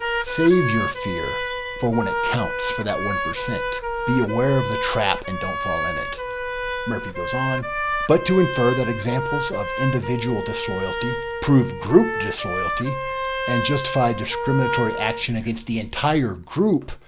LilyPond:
\new Staff \with { instrumentName = "oboe" } { \time 4/4 \tempo 4 = 126 ais'8 b'8 cis''4 b'2 | ais'4 b'4 cis''4 b'4 | ais'4 b'2 cis''4~ | cis''4 b'2 c''4 |
d''4 c''2 ais'4 | c''4 ais'2.~ | ais'4 a'4 d''4 c''4~ | c''2 ais'2 | }